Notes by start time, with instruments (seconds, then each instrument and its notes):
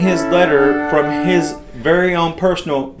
0.00 bassoon C#4, clarinet E4, oboe A4, flute E5
0.52 clarinet D4, bassoon D4, flute F#5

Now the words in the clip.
his letter from his very own personal